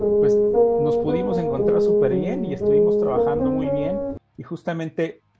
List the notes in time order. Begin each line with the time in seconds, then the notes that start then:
0.00 G#3
0.53 A#3
1.08 B3
1.30 A#3
1.57 G#3
2.09 F#3
2.60 G#3
3.14 A#3
3.39 C4
3.63 C#4